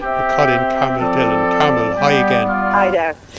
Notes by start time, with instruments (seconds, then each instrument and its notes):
0.00 bassoon C4, clarinet C4, oboe G4, flute E5
0.98 bassoon F3, oboe A4, flute D5
1.95 bassoon G3, clarinet B3, oboe G4
2.47 oboe F4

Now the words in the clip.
we call in Carmel Dillon. Carmel, hi again. Hi there.